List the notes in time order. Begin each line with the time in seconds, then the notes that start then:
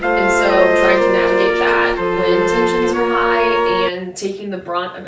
0.00 A3 F4 C5 F5
0.49 D#5
0.96 A#3 D5
1.48 A#4
1.96 F3 A4 C5
2.93 A#3 A#4 C#5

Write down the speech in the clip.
and so trying to navigate that when tensions are high and taking the brunt of